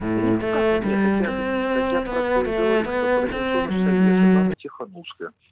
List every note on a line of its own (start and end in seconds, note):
0.00 0.41 A2
0.41 0.82 A3
0.83 1.24 G3
1.26 2.05 C4
2.05 2.45 B3
2.45 2.85 A3
2.85 3.26 B3
3.32 3.68 C4
3.68 4.51 F#3